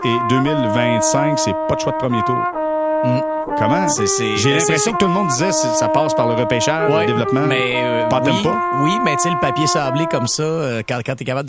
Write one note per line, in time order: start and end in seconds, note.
0.00 0.45 F4
0.45 2.09 D#4
2.09 2.53 F4
2.53 3.47 D#4
3.49 3.96 D4
3.96 4.42 G4
4.42 4.89 G#4
4.92 5.38 F4
5.38 6.79 D#4
6.79 7.23 G#4
7.23 7.69 G4
7.73 8.43 D#4
8.44 9.82 F4
9.82 10.29 E4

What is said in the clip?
Et 2025, c'est pas de choix de premier tour. Mm. Comment? J'ai ben, l'impression que tout le monde disait ça passe par le repêchage, le développement. Mais, euh, pas oui, pas? Oui, mais tu sais, le papier sablé comme ça, euh, quand, quand tu es capable